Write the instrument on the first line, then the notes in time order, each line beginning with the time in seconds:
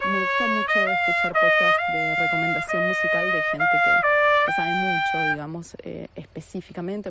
trumpet
0.00 C#5
0.67 D#5
0.86 F5
1.34 D#5
1.78 F5
2.68 D#5
3.59 F5
4.02 D5
4.47 G5